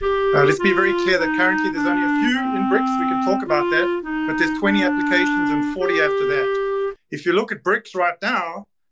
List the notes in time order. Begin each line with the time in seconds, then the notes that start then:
0.01 G4
0.57 F4
1.16 D#4
1.73 D4
2.31 C4
3.46 F4
4.02 D#4
4.61 D4
5.77 G4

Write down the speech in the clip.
Uh, let's be very clear that currently there's only a few in BRICS. We can talk about that, but there's 20 applications and 40 after that. If you look at BRICS right now,